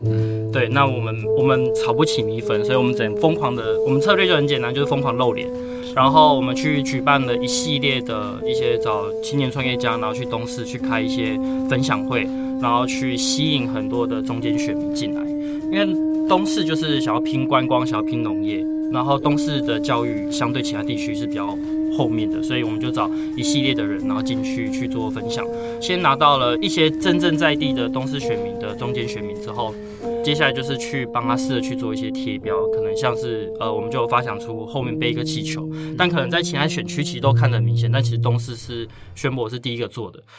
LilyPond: \new Staff \with { instrumentName = "tuba" } { \time 4/4 \tempo 4 = 50 a,4 a4 gis4 a4 | b4 c'4 b4 a4 | b4 c'2. | d'4 dis'2. |
d'2 dis'4. d'8 | c'4 ais4 dis'8 d'8 c'8 ais8 | gis4 ais4 c'4 a4 | ais4 dis4 f4 ais,4 | }